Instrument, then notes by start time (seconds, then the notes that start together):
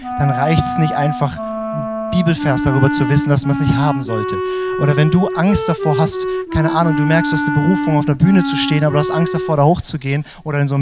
clarinet
0.00 B3
1.33 A3
2.35 D4
3.38 C#4
4.05 F#4
5.45 A4
5.77 G4
6.09 F#4
6.46 E4
6.79 D4
8.18 C#4
8.85 F#4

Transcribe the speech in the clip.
dann reicht es nicht einfach, Bibelvers darüber zu wissen, dass man es nicht haben sollte. Oder wenn du Angst davor hast, keine Ahnung, du merkst, du hast eine Berufung, auf einer Bühne zu stehen, aber du hast Angst davor, da hochzugehen oder in so ein